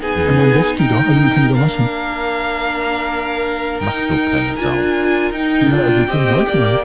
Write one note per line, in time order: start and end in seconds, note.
0.00 0.78 B3
0.00 1.52 D#4
0.00 0.76 G#4
0.00 0.78 G#5
0.77 1.54 D#4
0.77 6.08 A#4
0.77 1.53 G5
1.54 3.79 A#3
1.54 3.82 D4
1.54 3.79 F5
3.79 4.55 D#4
3.79 4.58 D#4
3.79 4.55 G5
4.55 5.31 D4
4.55 5.33 F4
4.55 5.31 G#5
5.31 5.69 D#4
5.31 5.71 D#4
5.31 6.84 G5
5.70 6.08 D4
5.70 6.07 F4
6.07 6.46 C4
6.07 6.83 G4
6.07 6.46 D#5
6.47 6.84 A#3
6.47 6.84 D5